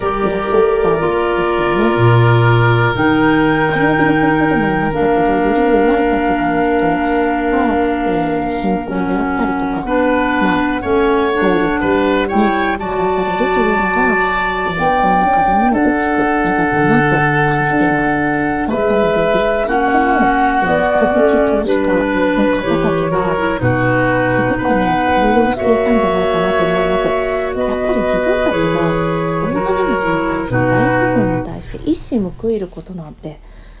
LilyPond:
<<
  \new Staff \with { instrumentName = "flute" } { \time 4/4 \tempo 4 = 61 d''2. g''4~ | g''4 f''2.~ | f''4 fis''2.~ | fis''8 g''8 a''2 g''4 |
fis''2. e''4 | fis''4 d''4 b'4 cis''4 | b'4 fis''4 e''2 | dis''4 cis''2 b'4 | }
  \new Staff \with { instrumentName = "oboe" } { \time 4/4 ais'1~ | ais'1~ | ais'2 b'4 cis''4 | b'8 cis''8 d''2. |
a'2. b'4 | fis'2 b'4. ais'8 | fis'4 b'4 cis''2 | b'2 ais'4 fis'4 | }
  \new Staff \with { instrumentName = "clarinet" } { \time 4/4 g'4 f'2 dis'4~ | dis'4 d'2.~ | d'4 cis'4 d'4 cis'8 d'8~ | d'8 e'8 fis'2 d'4~ |
d'1 | cis'4 b8 cis'8 d'4 g'8 fis'16 e'16 | dis'2 fis'2~ | fis'4 gis'4 fis'8 e'8 dis'4 | }
  \new Staff \with { instrumentName = "tuba" } { \time 4/4 g8 a8 ais4 ais,4 dis4~ | dis4 ais2.~ | ais4 fis4 b4 a4 | g4 fis2 b8 cis'8 |
d'4 d4 d'4 gis4 | ais4 b8 a8 g8 fis8 e8 fis8 | b,4 b4 ais2 | b4 e4 fis4 b,4 | }
>>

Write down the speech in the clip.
いらっしゃったんですよね。火曜日の放送でも言いましたけどより弱い立場の人が、えー、貧困であったりとかまあ暴力にさらされるというのが、えー、コロナ禍でも大きく目立ったなと感じています。だったので実際この、えー、小口投資家の方たちはすごくね高揚していたんじゃないかなと思います。やっぱり自分たちが大金持ちに対して大富豪に対して一矢報いることなんて